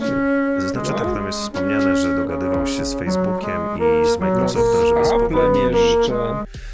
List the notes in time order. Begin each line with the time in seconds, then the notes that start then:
0.00 C#4
0.74 G#3
1.53 C#4
2.27 C#3
3.06 F#3
3.41 G#3
3.78 A#3
4.19 F#3
4.54 A#3
5.32 B3
5.71 A#3
6.09 G#3